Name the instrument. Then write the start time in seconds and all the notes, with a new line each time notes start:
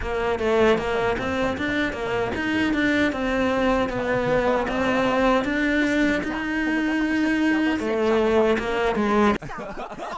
cello
0.01 A#3
0.39 A3
0.78 A#3
1.18 C4
1.57 D4
1.92 A#3
2.35 D#4
2.73 D4
3.12 C4
3.89 B3
4.68 C4
5.44 D4
6.23 D#4
7.79 A3
8.58 A#3
8.95 G#3